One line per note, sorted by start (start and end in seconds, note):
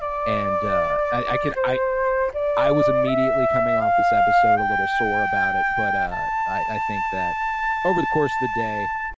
0.00 1.52 D5
1.55 2.31 C5
2.33 3.06 D5
3.06 3.80 E5
3.80 4.56 F5
4.56 6.08 G5
6.10 9.14 A5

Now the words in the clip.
And uh, I, I can, I, I was immediately coming off this episode a little sore about it, but uh, I, I think that over the course of the day,